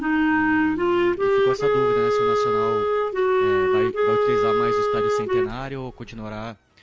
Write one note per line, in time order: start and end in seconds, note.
0.00 0.76 D#4
0.76 1.15 F4
1.17 1.56 G4
1.58 3.12 G#4
3.12 3.90 F#4
3.93 5.26 G#4
5.26 5.45 F#4